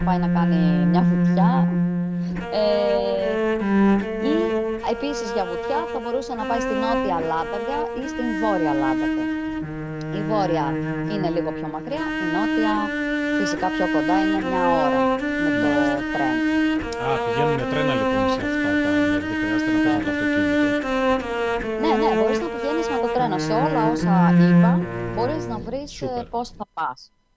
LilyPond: \new Staff \with { instrumentName = "cello" } { \time 4/4 \tempo 4 = 75 f2. ais4 | a8 g8 a4 ais2 | c'4 ais4 dis'2 | dis2. dis'4 |
d'4 dis'4 c'4 d'4 | dis'4 ais4 c'4 d'4 | dis'4 d'4 c'8 ais8 a4 | ais4 dis4 f4 ais,4 | }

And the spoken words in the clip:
πάει να κάνει μια βουτιά. Ε, ή επίσης για βουτιά θα μπορούσε να πάει στη νότια Λάνταγκα ή στην βόρεια Λάνταγκα. Η βόρεια είναι λίγο πιο μακριά, η νότια φυσικά πιο κοντά, είναι μια ώρα με το Μάλιστα. τρέν. Α, πηγαίνουν τρένα λοιπόν σε αυτά τα μέρη, δεν χρειάζεται να πας Ναι. με το αυτοκίνητο. Ναι, ναι, μπορείς να πηγαίνεις με το τρένο. Σε όλα όσα είπα, μπορείς να βρεις ε, Σούπερ. πώς θα πας.